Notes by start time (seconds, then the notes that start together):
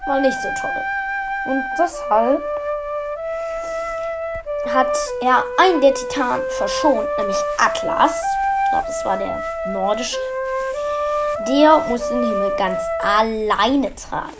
0.00 G5
1.91 D5
3.16 E5
4.45 D5
5.06 B4
6.32 C5
6.93 D5
7.60 E5
8.21 G5
8.82 E5
10.11 C5
10.73 D5
11.35 E5
11.98 D5
12.63 E5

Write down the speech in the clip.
mal nicht so toll. Und deshalb hat er einen der Titanen verschont, nämlich Atlas. Ich glaube, das war der nordische. Der muss den Himmel ganz alleine tragen.